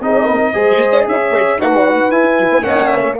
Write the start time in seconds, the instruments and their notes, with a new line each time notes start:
0.00 tuba C4, trombone D#4, horn G#4, trumpet D#5
0.26 horn A#4
0.53 tuba G#3, trombone G#4, horn C5
1.06 tuba C#4, horn C#5, trumpet E5
1.58 tuba D#4, trombone F#4, horn B4, trumpet F#5
2.10 tuba E4, trombone E4, trumpet G#5
2.62 tuba A#3, trombone C#4, horn C#5, trumpet F#5
2.87 trumpet E5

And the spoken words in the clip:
no, you stay on the bridge. Come on. You want to Yeah. be staying